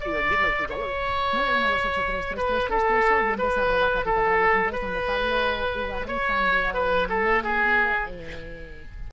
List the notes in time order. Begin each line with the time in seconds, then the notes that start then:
0.00 D5
0.69 C#5
2.36 B4
2.69 A4
3.38 B4
4.05 A4
4.72 B4
6.07 C#5
6.74 B4
7.09 A4
7.43 G#4